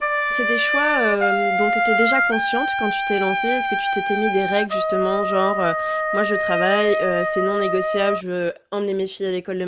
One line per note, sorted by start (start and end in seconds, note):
0.00 1.18 D5
1.20 2.32 F5
2.32 4.67 G5
4.69 8.21 D#5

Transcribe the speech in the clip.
C'est des choix euh, dont tu étais déjà consciente quand tu t'es lancée Est-ce que tu t'étais mis des règles justement, genre euh, moi je travaille, euh, c'est non négociable, je veux emmener mes filles à l'école le